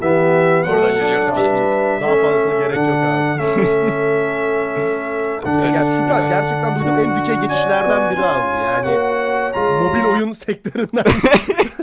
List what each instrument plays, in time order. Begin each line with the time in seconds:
0.00 tuba E3, trombone B3, horn G4, trumpet E5
0.63 tuba F#3, trombone A3, horn A4, trumpet F#5
0.99 trombone D4
1.35 tuba G3, horn B4, trumpet E5
2.00 tuba A3, trombone C#4, horn A4
2.72 tuba D3, trombone D4, trumpet F#5
3.37 tuba A3, trombone C#4, trumpet E5
5.44 tuba D3, trombone D4, trumpet F#5
6.78 tuba D4, trombone F#4
7.47 tuba C#4, horn D5, trumpet G#5
7.85 tuba B3
8.15 tuba C#4, trombone F4, horn C#5
8.83 tuba A#3, trombone F#4, trumpet F#5
9.52 tuba G#3, trombone F4, trumpet A#5
9.88 tuba F#3